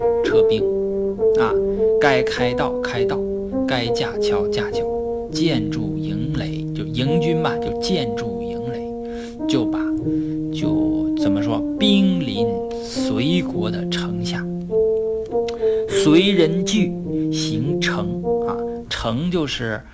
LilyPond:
\new Staff \with { instrumentName = "tuba" } { \time 4/4 \tempo 4 = 102 ais8 a8 g4 a8 g8 a4 | b4 g4 c'8 ais8 gis4 | ais4 dis2. | ais1 |
dis'4 dis4 dis'4 d'4 | c'4 ais4 c'4 f4~ | f4 a4 ais8 a8 g4~ | g8 f8 dis4 f4 ais4 | }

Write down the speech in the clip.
撤兵，啊，该开道开道，该架桥架桥，建筑营垒，就营军嘛，就建筑营垒。就把，就怎么说？兵临隋国的城下，隋人惧，行城啊，城就是